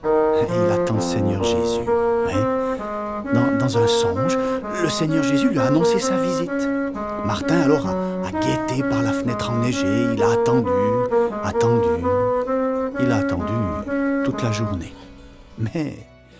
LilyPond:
\new Staff \with { instrumentName = "bassoon" } { \time 4/4 \tempo 4 = 130 dis4 f4 f,4 ais,4 | ais4 c'4 gis4 cis'4 | ais4 c'4 gis4 cis'4 | c'8 ais8 c'4 cis'4 gis4 |
cis'4 fis4 dis'4 cis'4 | gis4 cis'4 ais4 b4 | ais8 gis8 ais4 b4 c'4 | cis'4 gis4 cis'4 gis4 | }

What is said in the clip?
Il attend le Seigneur Jésus. Dans, un songe, le Seigneur Jésus lui a annoncé sa visite. Martin alors a, guetté par la fenêtre enneigée, il a attendu, attendu, il a attendu toute la journée. Mais